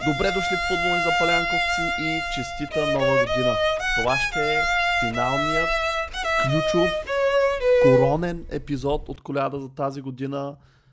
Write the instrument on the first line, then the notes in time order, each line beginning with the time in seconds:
violin
0.00 F5
2.71 D#5
2.99 C#5
3.26 D#5
3.79 F#5
4.09 G#5
4.31 F5
5.13 E5
6.13 F#5
6.23 E5
6.48 D#5
7.06 C#5
7.60 B4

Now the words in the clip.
Добре дошли в футболни запалянковци и честита нова година. Това ще е финалният ключов коронен епизод от коляда за тази година.